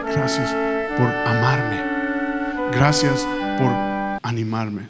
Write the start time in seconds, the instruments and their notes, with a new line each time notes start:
0.00 bassoon A3, clarinet C#4, oboe A4, flute E5
0.87 clarinet D4, bassoon D4, flute F#5
1.76 bassoon C#4
2.54 bassoon B3, oboe B4
3.37 bassoon G3, flute G5